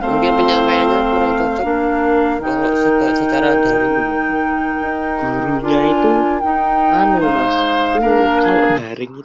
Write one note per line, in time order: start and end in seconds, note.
0.00 1.61 A3
0.00 1.60 C4
0.00 1.60 C5
0.00 2.40 F5
1.60 2.38 A#3
1.60 2.40 D4
1.60 7.20 A#4
2.38 4.78 D#3
2.38 5.60 D#4
2.38 5.61 G5
4.81 5.61 D#4
5.61 6.41 D4
5.61 6.41 F4
5.61 6.39 G#5
6.39 8.02 D#4
6.39 7.21 D#4
6.39 7.19 G5
7.20 8.01 G#3
7.20 8.00 C5
7.20 8.78 F5
8.01 8.78 A#3
8.01 8.78 D4
8.01 8.41 A#4
8.43 8.78 G#4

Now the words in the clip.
mungkin penyampaiannya kurang cocok kalau secara daring? Gurunya itu anu, Mas. Itu kalau daring